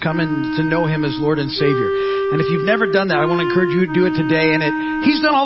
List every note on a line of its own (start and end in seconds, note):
0.02 1.56 D#4
1.56 3.08 G4
3.08 3.84 F4
3.84 5.35 D#4